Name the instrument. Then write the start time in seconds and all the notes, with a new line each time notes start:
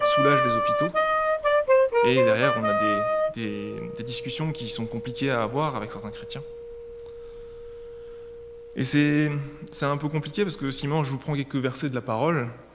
saxophone
0.00 D5
0.93 D#5
1.42 D5
1.66 C5
1.91 A#4
2.14 C5
2.40 D5
2.61 D#5
3.32 A#4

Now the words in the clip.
soulage les hôpitaux. Et derrière, on a des, discussions qui sont compliquées à avoir avec certains chrétiens. Et c'est un peu compliqué parce que Simon, je vous prends quelques versets de la parole